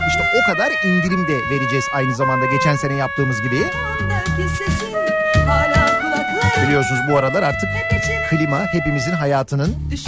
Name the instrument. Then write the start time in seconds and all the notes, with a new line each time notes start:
trumpet
0.00 F5
0.53 D#5
1.09 C#5
2.19 C5
2.72 C#5
4.92 D#5
5.45 E5
6.00 F#5
7.09 E5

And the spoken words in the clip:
işte o kadar indirim de vereceğiz aynı zamanda geçen sene yaptığımız gibi. Hala Biliyorsunuz bu aralar artık klima hepimizin hayatının